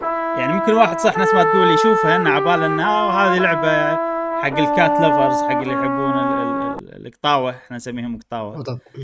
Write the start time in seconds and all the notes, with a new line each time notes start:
0.01 E4
1.14 A4
2.24 G4
2.82 F4
3.37 E4
4.51 D4
5.64 C#4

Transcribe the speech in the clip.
يعني ممكن واحد صح ناس ما تقول يشوفها انه عبالة انه آه هذه لعبة حق ال cat lovers حق اللي يحبون ال- ال- ال- القطاوة إحنا نسميهم قطاوة وطب.